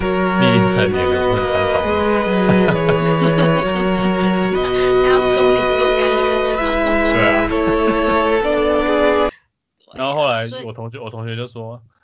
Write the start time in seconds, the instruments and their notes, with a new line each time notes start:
0.00 cello F#3, viola F#4, violin A#4 C#5
0.92 cello B3, violin B4 D#5
1.38 cello A#3
1.80 cello G#3, viola G#4
2.26 cello F#3
2.72 cello E3, violin C#5
3.60 cello F#3, viola F#4, violin A#4
4.52 cello B2, violin B4 D#5
5.68 cello A3
6.57 cello G#3, viola E4, violin E5
7.49 cello A3, violin A4 C#5
8.41 cello B3, viola D4, violin D5
8.86 violin G#4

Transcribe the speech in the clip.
你已经成年了，我不能担保你。他要收你做干儿子吗？对啊。然后后来我同学我同学就说，